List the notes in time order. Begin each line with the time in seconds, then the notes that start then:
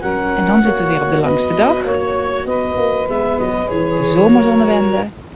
0.00 F#3 C#4 A#4 F#5
0.61 A#3 F#4 C#5
1.21 B3 B4 D#5
1.84 A#3 C#5
2.45 B3 B4 D#5
2.76 A#3
3.08 G#3 B3 E5
3.38 F#3 D#5
3.65 E3 G#4 C#5
4.26 F#3 F#4 A#4